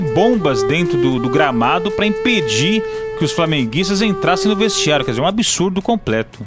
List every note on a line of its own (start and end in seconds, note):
0.00 0.38 A4
0.38 0.75 G4
0.77 1.15 F4
1.15 1.49 G4
1.49 3.74 A4
3.79 5.29 G4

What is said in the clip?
bombas dentro do, do gramado para impedir que os flamenguistas entrassem no vestiário. Quer dizer, um absurdo completo.